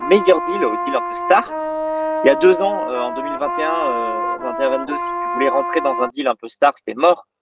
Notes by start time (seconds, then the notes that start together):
0.00 F4
1.47 D#4
2.92 E4
3.44 F4
4.39 E4
4.89 F4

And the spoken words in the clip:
meilleurs deals, aux deals un peu stars. Il y a deux ans, euh, en 2021, 21-22, euh, si tu voulais rentrer dans un deal un peu star, c'était mort.